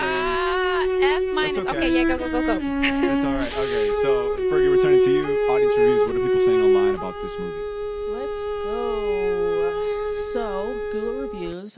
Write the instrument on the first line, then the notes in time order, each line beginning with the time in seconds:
viola
0.00 F#4
1.75 E4
2.19 D#4
2.59 C#4
3.51 G#4
4.37 F#4
5.23 G#4
6.08 F#4
6.96 G#4